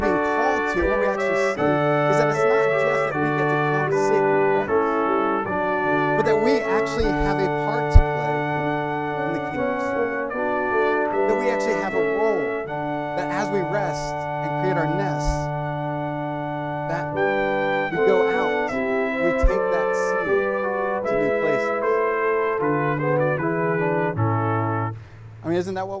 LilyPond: <<
  \new Staff \with { instrumentName = "trumpet" } { \time 4/4 \tempo 4 = 77 d''4. e''8 fis''4 e''4 | d''4 b'4 a'4 d''4 | e''4 fis''2.~ | fis''4~ fis''16 d''4 e''4.~ e''16~ |
e''16 fis''2.~ fis''8.~ | fis''2 g''4 fis''4 | e''4 d''2 e''4 | c''4 b'8 c''16 d''16 b'4 a'4 | }
  \new Staff \with { instrumentName = "horn" } { \time 4/4 a'4 b'8 cis''8 d''4 cis''4 | a'4 g'4 e'4 fis'4 | a'1~ | a'16 cis''4 fis'4 b'4 a'8.~ |
a'1~ | a'2 b'4 a'4 | g'8 c''4. b'2~ | b'8 a'4 gis'16 fis'16 gis'4 e'4 | }
  \new Staff \with { instrumentName = "trombone" } { \time 4/4 fis'4 g'4 a'4. g'8 | fis'4 d'4 cis'4 d'4~ | d'8 cis'8 d'2.~ | d'16 cis'4 d'2 cis'8.~ |
cis'16 d'2.~ d'8.~ | d'2. c'8 d'8 | e'4 a'4 g'8 fis'8 e'4~ | e'4 f'8 b8 e'8 d'8 cis'4 | }
  \new Staff \with { instrumentName = "tuba" } { \time 4/4 d'4 g4 d4 a4 | d4 g4 a8 g8 fis8 d8 | a4 d2 d'8. cis'16~ | cis'16 b8 ais8 b8 a8 g4 a8.~ |
a16 d2.~ d8.~ | d2 g4 a8 b8 | c'4 fis4 g4 gis4 | a4 d4 e4 a,4 | }
>>